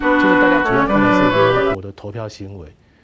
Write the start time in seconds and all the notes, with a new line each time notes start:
0.00 B3 D4 F#4 B4
0.63 A3 C#4 C#5
0.86 G3 D4 B4 D5
1.10 F#3
1.29 E3 G4 C#5
1.53 C#3 D5
1.65 E5